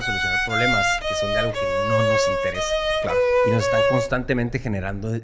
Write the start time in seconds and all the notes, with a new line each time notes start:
0.00 F#5
0.49 F5
1.01 D#5
1.54 C#5
2.54 D#5
3.08 B4
3.59 C#5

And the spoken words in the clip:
de solucionar problemas que son de algo que no nos interesa. Claro. Y nos están constantemente generando